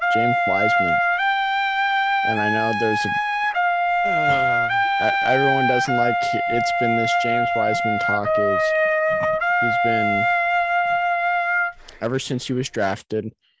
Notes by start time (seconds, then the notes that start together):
0.00 F5
1.18 G5
2.35 G#5
3.53 F5
4.69 G5
5.87 F5
8.24 D#5
9.40 F5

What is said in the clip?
James Wiseman, and I know there's a Uh, everyone doesn't like it's been this James Wiseman talk is he's been ever since he was drafted